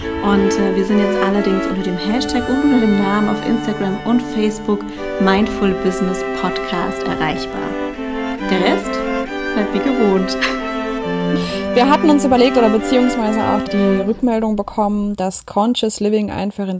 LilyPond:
<<
  \new Staff \with { instrumentName = "violin" } { \time 4/4 \tempo 4 = 136 a'2 d''4 e''4 | fis''1~ | fis''2.~ fis''16 d''8.~ | d''16 e''2.~ e''8.~ |
e''2~ e''8 f''8 g''8 f''8 | e''8 f''8 g''4 f''4 e''4~ | e''4 d''2. | e''4 f''4 e''4 d''4 | }
  \new Staff \with { instrumentName = "violin" } { \time 4/4 e'2 b'4 a'4~ | a'1~ | a'2.~ a'16 g'8.~ | g'1~ |
g'2 a'4 b'4 | c''4 g'2. | a'2 g'2~ | g'1 | }
  \new Staff \with { instrumentName = "viola" } { \time 4/4 cis'2 fis'4 e'4 | d'1~ | d'1~ | d'16 c'2.~ c'8.~ |
c'4 d'4 c'4 d'4 | c'4 d'2 c'4~ | c'2 b2 | c'4 d'4 c'4 b4 | }
  \new Staff \with { instrumentName = "cello" } { \time 4/4 a2 b4 cis'4 | d'2 d2~ | d2.~ d16 b8.~ | b16 c'2.~ c'8.~ |
c'4 b4 a4 g4 | a4 b2 c'4 | a4 f4 g2 | c'4 b4 c'4 g4 | }
>>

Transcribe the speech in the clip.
Und äh, wir sind jetzt allerdings unter dem Hashtag und unter dem Namen auf Instagram und Facebook Mindful Business Podcast erreichbar. Der Rest bleibt wie gewohnt. Wir hatten uns überlegt oder beziehungsweise auch die Rückmeldung bekommen, dass Conscious Living einfach in